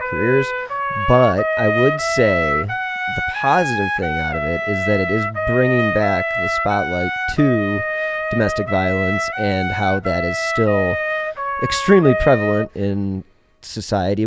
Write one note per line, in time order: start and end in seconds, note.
0.00 0.67 B4
0.69 1.35 C#5
1.37 1.98 D#5
1.98 2.64 E5
2.68 3.34 F#5
3.34 4.00 G#5
4.02 4.33 F#5
4.33 5.33 E5
5.34 6.01 D#5
6.01 6.68 E5
6.69 7.36 F#5
7.37 8.66 D#5
8.66 9.32 E5
9.32 9.99 F#5
10.03 10.66 E5
10.66 11.32 D#5
11.36 12.02 C#5
12.02 12.69 D#5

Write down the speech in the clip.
careers. But I would say the positive thing out of it is that it is bringing back the spotlight to domestic violence and how that is still extremely prevalent in society.